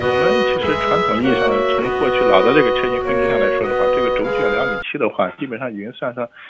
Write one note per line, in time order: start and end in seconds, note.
0.00 0.61 B3
0.00 0.59 F#4
0.00 1.21 B4
0.00 0.59 D#5
0.61 1.21 G#3
0.61 1.22 G#4
0.61 1.22 E5
1.21 1.82 A#3
1.21 4.23 F#4
1.21 1.82 C#5
1.21 1.50 F#5
1.50 1.81 E5
1.82 3.05 B3
1.82 3.03 B4
1.82 3.04 D#5
3.03 3.64 A#3
3.03 3.63 C#5
3.03 3.62 C#5
3.62 4.24 B3
3.62 4.82 B4
3.62 4.22 D#5
4.22 4.82 G#3
4.22 4.82 G#4
4.22 4.82 F5